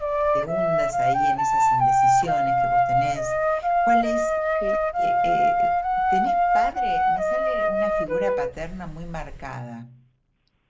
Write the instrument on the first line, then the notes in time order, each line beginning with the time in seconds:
flute
0.00 D5
0.46 E5
0.92 F5
1.13 G5
1.36 A5
1.80 G5
2.26 F5
3.15 D#5
3.62 F5
4.02 D#5
4.92 F5
5.82 F#5
6.26 F5
6.73 F#5
7.17 D#5
8.07 B4